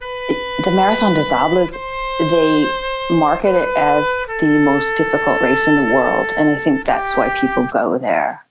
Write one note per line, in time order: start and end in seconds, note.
0.00 1.71 B4
1.71 3.43 C5
3.43 4.27 B4
4.27 6.85 A4
6.87 7.73 G4